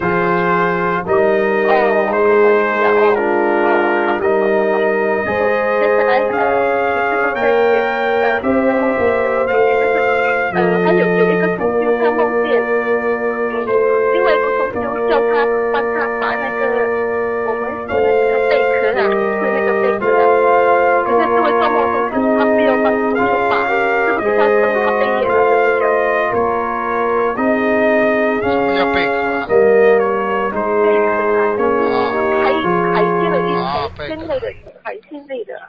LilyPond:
<<
  \new Staff \with { instrumentName = "trumpet" } { \time 4/4 \tempo 4 = 57 c''4 dis''4 c''4 ais'4 | dis''2 f''4 g''4 | e''4 f''4 dis''4 d''4~ | d''4 c''4 d''2~ |
d''4 f''4 dis''4 f''4 | cis''4 dis''4 f''4 dis''4 | f''8 dis''8 cis''4 dis''4 f''4 | dis''8 cis''8 c''4 cis''2 | }
  \new Staff \with { instrumentName = "horn" } { \time 4/4 gis'4 ais'4 gis'4 f'4 | ais'4 c''4 cis''2 | c''2 a'4 ais'4~ | ais'4 c''4 ais'2~ |
ais'4 c''4 ais'4 c''4 | ais'4 gis'4. ais'8 c''4~ | c''4 ais'4 gis'2 | ais'4 gis'4. g'8 gis'4 | }
  \new Staff \with { instrumentName = "trombone" } { \time 4/4 f'4 dis'2 d'4 | dis'4 gis'2 ais'4 | g'4 f'2.~ | f'1~ |
f'2 g'4 f'4~ | f'4 dis'4 f'8 g'8 gis'8 fis'8 | f'2 dis'4 cis'4 | ais4 dis'4 cis'8 dis'8 f'4 | }
  \new Staff \with { instrumentName = "tuba" } { \time 4/4 f4 g4 gis2 | g4 gis4 cis'4 ais4 | c'8 ais8 a4 f4 ais4~ | ais4 a4 ais2~ |
ais4 a4 g4 a4 | ais4 c'4 cis'4 gis4 | a4 ais4 c'4 cis'4 | g4 gis4 ais4 f4 | }
>>